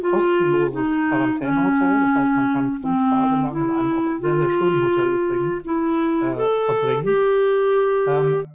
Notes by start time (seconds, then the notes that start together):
0.00 F4
0.71 D#4
1.39 C#4
2.80 C4
3.51 E4
4.20 F4
5.64 E4
6.35 A4
7.03 G4